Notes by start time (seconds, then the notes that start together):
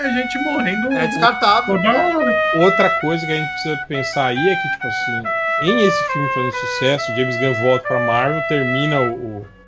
0.02 F#5
0.89 G#5
1.30 F#5
1.74 E5
2.18 D#5
2.59 E5
3.00 F#5
3.93 E5
4.12 F#5
4.35 G5
4.80 F#5
5.24 E5
5.66 D5
6.08 C5
6.52 B4
6.96 E5
7.84 D5
8.26 E5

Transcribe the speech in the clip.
a gente morrendo É descartável. toda hora. Outra coisa que a gente precisa pensar aí é que, tipo assim, em esse filme fazendo sucesso, James Gunn volta pra Marvel, termina o, o-